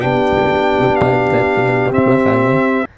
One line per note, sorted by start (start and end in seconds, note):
0.00 1.92 B3
0.00 1.91 D4
0.00 2.86 G4
0.00 0.95 G5
0.95 1.90 F5
1.91 2.86 C4
1.91 2.86 E5